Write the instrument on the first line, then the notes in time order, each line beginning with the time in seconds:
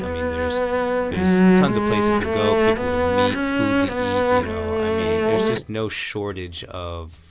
cello
0.00 B3
1.15 F#3
1.65 G#3
2.24 A3
2.76 B3
3.33 C#4
3.88 B3
4.43 A3